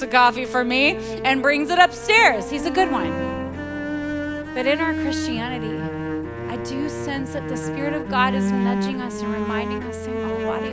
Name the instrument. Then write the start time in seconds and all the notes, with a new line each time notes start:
cello
0.00 A3
1.78 A#3
2.63 C4
3.55 D4
4.45 D#4
5.34 D#3
6.24 A#2
7.16 D#3
8.05 G3
8.92 G#3
9.82 A3